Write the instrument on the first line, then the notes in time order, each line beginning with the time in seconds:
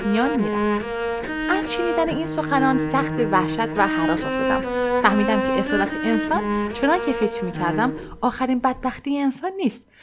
cello
0.00 A#3
0.38 G#3
0.80 A#3
1.26 D#4
1.64 A#3
2.10 D#3
3.75 D#4
4.21 C4
4.63 B3
5.04 C4
5.66 D4
5.89 D#4
6.32 G#3
6.70 A#3
7.54 D#3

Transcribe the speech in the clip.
میان می‌رفت. از شنیدن این سخنان سخت به وحشت و حراس افتادم. فهمیدم که اصالت انسان چنان که فکر می‌کردم آخرین بدبختی انسان نیست.